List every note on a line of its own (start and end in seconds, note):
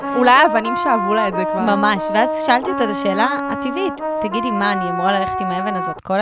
0.00 0.33 C#4
0.34 0.64 D#4
0.64 1.31 F4
1.32 1.62 D#4
1.62 1.95 C#4
1.95 2.62 D#4
2.66 3.98 C#4
3.98 4.31 D#4
4.31 4.63 F4
4.63 5.96 F#4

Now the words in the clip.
אולי האבנים שאבו לה את זה כבר. ממש. ואז שאלתי אותה את השאלה הטבעית, תגידי, מה, אני אמורה ללכת עם האבן הזאת כל